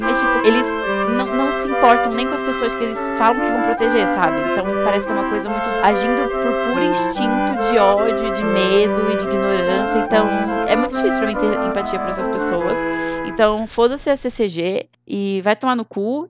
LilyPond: <<
  \new Staff \with { instrumentName = "flute" } { \time 4/4 \tempo 4 = 143 c''2 d''4 e''4 | f''4 e''2. | f''4 g''8 f''8 e''4 d''4 | c''4 f''2 e''4 |
a''4 g''4 f''4 e''4 | d''2 e''4 f''4 | g''4 f''4 e''4 d''4 | e''8 d''8 c''4 b'2 | }
  \new Staff \with { instrumentName = "oboe" } { \time 4/4 g'4 a'8 c''4 b'8 c''4 | d''4 c''2 a'4~ | a'4 g'4 c''4 b'4 | g'4 c''4 d''4 c''4~ |
c''4 b'4 c''8 d''8 e''8 c''8~ | c''4 b'4 c''2 | b'4 c''8 d''8 g'4 f'4 | e'4. fis'8 gis'2 | }
  \new Staff \with { instrumentName = "clarinet" } { \time 4/4 e'2 g'2~ | g'1 | f'8 e'8 d'4 e'8 f'8 g'4 | e'4 a'4 g'2 |
f'8 e'8 d'4 a'4 g'4 | a'4 g'2 c'8 d'8 | e'4. d'8 c'4 d'8 c'8 | b4 c'8 d'8 e'2 | }
  \new Staff \with { instrumentName = "bassoon" } { \time 4/4 c'8 b8 a4 g4 c'4 | b4 c'2 cis'4 | d'4 b4 c'4 g4 | c'4 a4 b4 c'4 |
f4 g4 a8 b8 c'4 | f4 g4 c'4 a4 | g4 a8 b8 c'4 b8 a8 | gis4 a4 e2 | }
>>